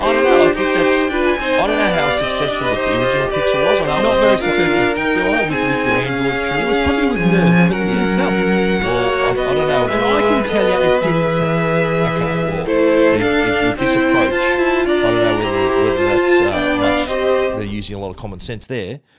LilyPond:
<<
  \new Staff \with { instrumentName = "violin" } { \time 4/4 \tempo 4 = 109 c''4 g''4~ g''16 gis''8. g''8 f''8 | dis''2 d''4 dis''4 | f''4 g''4 gis''4 f''4~ | f''4 gis''4 fis''2~ |
fis''4 dis''4 e''4 dis''4 | e''2. c''4 | f''4 g''4 a''4 ais''4~ | ais''4 a''4 g''8 f''8 dis''4 | }
  \new Staff \with { instrumentName = "violin" } { \time 4/4 g'4 c''4 b'8 c''8 d''4~ | d''8. b'16 c''4 b'4 c''4 | ais'2 gis'2~ | gis'2 ais'2 |
cis''4 b'2.~ | b'2. a'4~ | a'4 c''2 d''4 | c''2 d''4 c''4 | }
  \new Staff \with { instrumentName = "viola" } { \time 4/4 dis'8 f'8 g'4 f'8 dis'8 d'8 g'8~ | g'1 | f'4 dis'2 cis'4~ | cis'1 |
fis'2 gis'4 a'8 fis'8 | gis'2. e'4 | d'4 e'4 f'2 | g'4 f'4 d'4 g'4 | }
  \new Staff \with { instrumentName = "cello" } { \time 4/4 c'8 d'8 dis'4 d'8 c'8 b4 | c'8 d'8 dis'8 f'8 g'4 c'4 | d'4 dis'4 c'4 cis'4~ | cis'4 f4 fis2 |
ais4 b4 gis4 b4 | e2. a4 | d'4 c'4 f'8 e'8 d'4 | e'4 f'4 b4 c'4 | }
>>